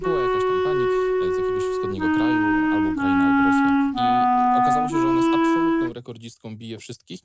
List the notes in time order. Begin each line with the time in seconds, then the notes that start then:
0.01 F#4
1.97 D#4
2.95 C#4
3.93 B3
4.90 E4